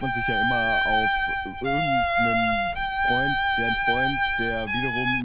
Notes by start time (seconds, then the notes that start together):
0.00 G5
1.63 F5
2.75 G5
4.66 G#5